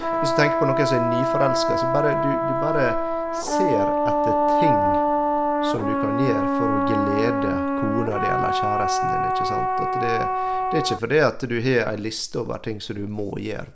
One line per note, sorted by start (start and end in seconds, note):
0.00 3.46 E4
3.47 5.78 D4
5.79 8.10 C#4
8.10 10.99 F#4